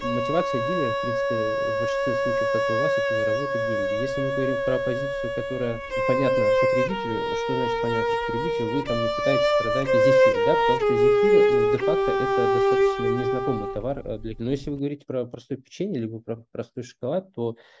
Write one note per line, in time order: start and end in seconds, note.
0.00 5.90 C#5
5.90 6.88 C5
6.88 8.85 A#4
8.86 9.85 D5
9.86 10.34 C5
10.34 10.80 A#4
10.80 11.78 G#4
11.79 13.76 G4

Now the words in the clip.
мотивация дилера, в принципе, в большинстве случаев, как и у вас, это заработать деньги. Если мы говорим про позицию, которая понятна потребителю, что значит понятно потребителю, вы там не пытаетесь продать зефир, да, потому что зефир, ну, де-факто это достаточно незнакомый товар э, для... Но если вы говорите про простое печенье, либо про простой шоколад, то,